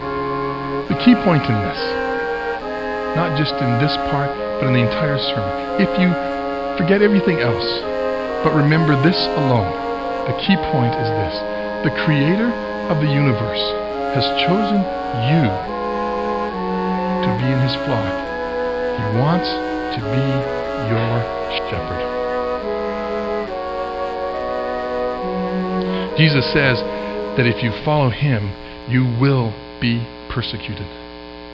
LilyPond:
<<
  \new Staff \with { instrumentName = "flute" } { \time 4/4 \tempo 4 = 69 cis''4 f''4 g''4 gis''4 | f''4 dis''4 f''2 | cis''4 dis''4 f''2 | g''4 gis''2 dis''4 |
f''4 fis''4 gis''4 a''4 | gis''2 fis''4 e''4~ | e''4 dis''4 e''4 cis''4 | dis''4 cis''4 b'2 | }
  \new Staff \with { instrumentName = "horn" } { \time 4/4 gis'4 cis''2 dis''4 | cis''4 c''4 cis''8 c''8 cis''4 | f'4 c''8 ais'8 gis'4 ais'8 c''8 | ais'4 c''2. |
cis''2 b'4 ais'8 c''8 | cis''4 b'2 cis''4~ | cis''4 b'2 cis''4~ | cis''8 b'4 ais'4. gis'4 | }
  \new Staff \with { instrumentName = "trombone" } { \time 4/4 f'4 gis'4 ais'4 gis'4~ | gis'1 | ais'4 gis'8 fis'8 f'8 dis'8 cis'4 | dis'2. gis'4~ |
gis'4 cis'8 dis'8 f'4 fis'4 | e'2 fis'4 gis'4 | fis'2 gis'4 fis'4~ | fis'4.~ fis'16 e'16 dis'2 | }
  \new Staff \with { instrumentName = "cello" } { \time 4/4 cis4 cis'4 c'8 ais8 c'4 | cis'4 gis4 cis'2 | ais4 c'4 cis'8 c'8 ais4 | dis4 gis2. |
cis'4 ais4 gis4 fis4 | cis'4 b4 dis'4 cis'8 b16 cis'16 | ais4 b4 gis4 ais4 | b4 fis4 gis2 | }
>>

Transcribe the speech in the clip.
The key point in this, not just in this part, but in the entire sermon, if you forget everything else, but remember this alone, the key point is this the creator of the universe has chosen you to be in his flock. He wants to be your shepherd. Jesus says that if you follow him, you will be persecuted.